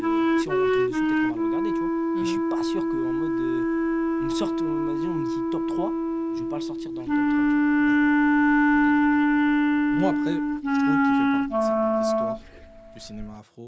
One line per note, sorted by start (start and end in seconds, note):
0.00 0.44 E4
0.46 0.89 F#4
0.89 1.31 D#4
1.31 7.04 E4
7.06 10.59 D4
10.62 11.49 C#4
11.49 12.37 A3